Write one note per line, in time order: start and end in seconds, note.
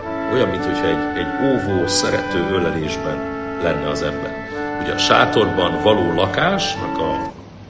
0.00 0.56 C#4
0.00 0.57 E4
0.00 1.67 A4
0.00 0.57 E5
0.56 1.12 D4
0.56 2.81 D4
0.56 1.67 F#5
1.14 1.69 C#4
1.67 2.25 B3
1.67 2.80 B4
1.67 2.80 G5
2.28 2.79 G3
2.79 4.47 A3
2.79 4.50 C#4
2.79 4.51 E5
2.85 7.30 A4
4.49 6.16 D3
4.49 6.73 D4
4.49 6.48 F#5
6.16 6.72 D4
6.48 6.74 G5
6.73 7.29 C#4
6.73 7.29 E4
6.73 7.30 A5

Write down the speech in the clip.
olyan, mint hogyha egy, egy óvó, szerető ölelésben lenne az ember. Ugye a sátorban való lakásnak a,